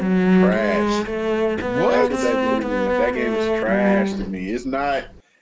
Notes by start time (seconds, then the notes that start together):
0.00 F#3
0.53 G#3
1.06 A3
1.61 B3
2.11 C4
2.62 B3
3.14 A3
3.67 G3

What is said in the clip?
trash. What? That's what that game is. That game is trash to me. It's not.